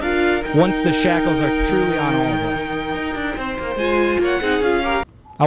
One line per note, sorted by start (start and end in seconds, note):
0.00 0.42 D4
0.00 0.41 F4
0.00 3.37 A#4
0.00 0.43 F5
0.41 3.76 D#4
0.41 1.68 D#4
0.41 3.77 G5
1.68 2.94 D#3
2.94 3.14 D#4
3.14 3.35 D4
3.36 3.57 C4
3.36 4.21 C5
3.58 3.75 A#3
3.75 4.17 G#3
3.75 4.41 F4
3.75 4.19 G#5
4.19 4.40 A#3
4.19 4.40 C#5
4.19 4.62 F#5
4.40 4.60 C4
4.40 4.62 D#4
4.40 4.82 G#4
4.60 5.02 C#4
4.60 4.83 F4
4.60 5.03 F5
4.83 5.03 G4
4.83 5.03 A#4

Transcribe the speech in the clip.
once the shackles are truly on all of us? I